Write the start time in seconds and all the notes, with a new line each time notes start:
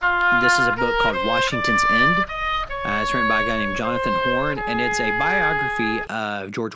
0.01 F4
0.76 A#4
1.13 C5
1.51 D5
2.28 D#5
2.69 C#5
3.82 C5
4.56 G#4